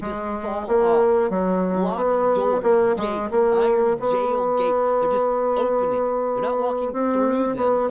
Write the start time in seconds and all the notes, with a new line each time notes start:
0.01 G#3
0.67 A#3
1.29 F#3
1.95 B3
2.63 A#3
2.97 G#3
3.30 A#3
3.99 B3
6.93 C4
7.56 B3